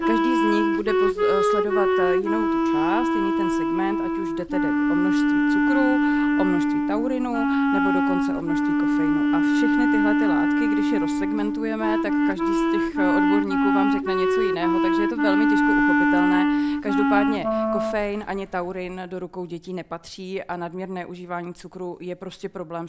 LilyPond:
\new Staff \with { instrumentName = "clarinet" } { \time 4/4 \tempo 4 = 107 e'4. fis'8 gis'4 fis'4 | e'1 | d'1~ | d'4 cis'2 d'4~ |
d'1~ | d'4 e'8 d'8 e'4 d'4 | cis'4 fis'4 e'4 d'4~ | d'2 cis'4 a4 | }